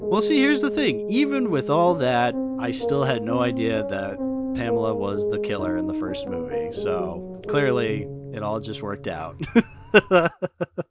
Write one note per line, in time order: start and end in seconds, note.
0.00 1.86 G#3
1.86 2.33 C#4
2.33 2.79 C4
2.80 3.26 A#3
3.26 3.73 C4
3.74 4.17 C#4
4.17 4.63 C4
4.66 5.11 A#3
5.11 5.58 G#3
5.58 6.04 D#4
6.06 6.26 C#4
6.26 6.49 B3
6.50 6.73 A#3
6.75 6.96 G#3
6.96 7.43 F#3
7.46 7.87 G#3
7.87 9.27 C#3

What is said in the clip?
Well, see, here's the thing. Even with all that, I still had no idea that Pamela was the killer in the first movie. So clearly, it all just worked out.